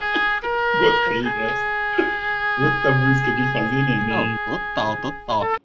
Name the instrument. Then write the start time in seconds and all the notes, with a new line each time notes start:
oboe
0.00 G#4
0.42 A#4
1.23 G#4
5.40 A4